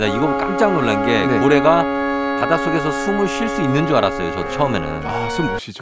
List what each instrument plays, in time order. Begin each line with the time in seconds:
0.00 double bass C#4, saxophone G#4, oboe C#5 F5
4.44 double bass C4
5.01 double bass A#3, saxophone A#4, oboe F#5